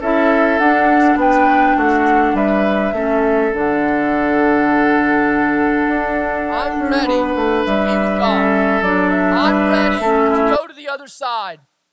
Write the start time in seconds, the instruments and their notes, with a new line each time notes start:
0.00 bassoon C#4, clarinet E4, oboe A4, flute E5
0.58 bassoon D4, clarinet D4, flute F#5
1.15 bassoon B3, oboe B4, flute G5
1.76 bassoon A3, oboe F#4, flute F#5
2.33 bassoon G3, oboe B4, flute E5
2.92 bassoon A3, clarinet C#4, oboe A4
3.51 bassoon D3, clarinet D4, flute F#5
5.87 bassoon D4
6.78 bassoon C#4
7.04 bassoon B3, oboe B4
7.35 bassoon A3
7.65 bassoon G3, flute E5
8.22 clarinet C#4, oboe A4
8.81 bassoon F#3, clarinet D4, flute D5
9.09 flute E5
9.40 bassoon G3, oboe B4
9.98 bassoon A3, clarinet C#4, oboe A4
10.29 oboe E4